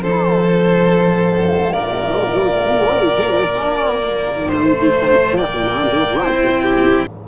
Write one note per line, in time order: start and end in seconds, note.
0.00 1.73 F3
0.00 6.21 F4
0.00 1.72 A4
0.00 1.72 C5
1.72 3.62 A#2
1.72 4.51 A#4
1.72 4.48 D5
3.62 4.47 A#3
4.48 5.37 A3
4.48 5.34 C5
4.48 5.37 C5
5.36 6.21 A#3
5.36 6.20 D5
5.36 7.07 G5
6.20 7.07 C4
6.20 7.07 E4
6.20 6.62 C5
6.62 7.05 G4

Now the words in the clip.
No. The road goes three ways here. Oh. I'm going to read these signs carefully now and do it right this time.